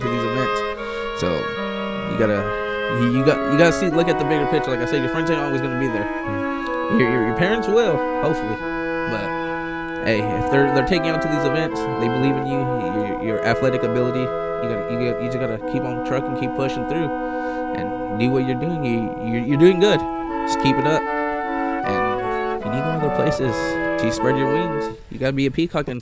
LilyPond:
<<
  \new Staff \with { instrumentName = "flute" } { \time 4/4 \tempo 4 = 77 dis''4 cis''4 dis''2 | e''4 fis''4 gis''2~ | gis''4 fis''2 gis''4~ | gis''4 fis''4 e''4 fis''4~ |
fis''4 e''2. | fis''1~ | fis''4 gis''4 a''4 fis''4~ | fis''4 e''8 d''8 cis''8 d''8 cis''4 | }
  \new Staff \with { instrumentName = "oboe" } { \time 4/4 c''4 cis''2 c''4 | cis''4 b'2. | cis''2 b'2~ | b'4. a'8 g'4 c''4 |
b'1~ | b'1~ | b'2 a'2 | d''8 cis''8 b'8 a'8 gis'4 a'4 | }
  \new Staff \with { instrumentName = "clarinet" } { \time 4/4 gis'4 ais'2 gis'4~ | gis'4 fis'4 e'2~ | e'2 dis'4 e'4~ | e'4 dis'4 e'2 |
dis'4 gis'2. | dis'1~ | dis'4 e'2 d'8 e'8 | fis'4 b4 e'2 | }
  \new Staff \with { instrumentName = "bassoon" } { \time 4/4 gis2 g4 gis4 | cis'4 dis'4 e'4. dis'8 | cis'8 b8 a4 b4 e4~ | e4 b4 c'8 b8 a4 |
b4 e2. | b1~ | b4 e'4 cis'4 d'8 cis'8 | b8 a8 gis8 fis8 e4 a4 | }
>>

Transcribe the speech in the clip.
to these events, so you gotta you, you got you gotta see look at the bigger picture. Like I said, your friends ain't always gonna be there. Yeah. Your your, your parents will hopefully, but hey, if they're they're taking you out to these events, they believe in you, your your athletic ability. You got you got you just gotta keep on trucking, keep pushing through, and do what you're doing. You you're, you're doing good. Just keep it up. And if if you need to go other places to spread your wings, you gotta be a peacock and